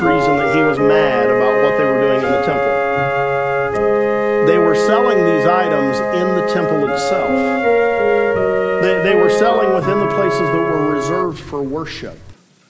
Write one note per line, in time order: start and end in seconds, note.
0.00 0.77 C#4
0.00 0.38 F4
0.00 0.37 G#4
0.00 0.75 F5
0.38 0.75 G4
0.38 0.76 A#4
0.76 2.25 G#3
0.76 7.62 G#4
0.76 2.23 C5
0.76 2.22 D#5
2.22 2.96 C#4
2.22 3.71 C#5
2.22 3.70 F5
2.96 3.70 C#3
3.72 6.85 G#3
3.72 6.87 C5
3.72 6.86 D#5
6.85 7.22 C#4
6.85 9.10 C#5
6.85 8.34 F5
7.27 7.62 C4
7.62 7.97 A#3
7.62 9.07 A#4
7.97 8.34 G#3
8.34 9.08 F#3
8.34 9.81 D#5
9.07 9.80 G#3
9.07 9.44 G#4
9.07 9.85 C5
9.49 9.82 F#4
9.80 11.28 C#3
9.80 11.30 E4
9.80 11.33 G#4
9.80 11.29 C#5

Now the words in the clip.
reason that he was mad about what they were doing in the temple they were selling these items in the temple itself. They, they were selling within the places that were reserved for worship.